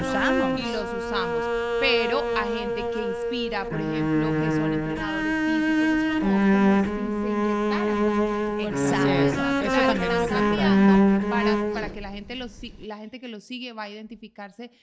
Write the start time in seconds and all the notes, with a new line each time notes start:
0.00 C4
0.60 A#3
3.71 D#3
4.96 D#4
6.21 G3
6.85 G#3
8.71 C#3
9.34 C#4
9.64 C4
9.96 A#3
10.28 G#3
10.58 G3
11.19 G#3